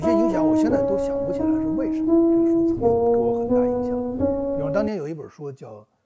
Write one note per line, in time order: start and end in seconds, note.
0.02 0.32 E4
0.32 0.67 D#4
0.70 1.39 C#4
1.39 2.07 D#4
2.07 2.77 E4
2.81 3.49 A#3
3.49 4.18 B3
4.19 4.88 C#4